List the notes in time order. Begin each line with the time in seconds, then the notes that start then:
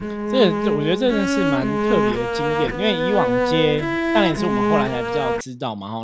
0.00 G#3
1.09 C#4
1.62 G#3
2.14 A#3
2.70 B3
3.79 E4
4.36 G#3
4.86 A#3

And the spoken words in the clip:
这这我觉得真的是蛮特别的经验，因为以往接当然也是我们后来才比较知道嘛，哈。